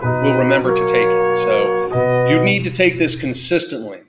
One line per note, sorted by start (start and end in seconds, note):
0.00 0.63 B2
0.00 0.65 D#4
0.00 2.55 F#4
0.00 0.62 B4
0.63 1.88 F#3
0.63 1.90 A#3
0.63 1.90 C#5
1.90 2.56 B2
1.90 2.55 B3
1.90 2.52 D#5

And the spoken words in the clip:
will remember to take it. So you need to take this consistently.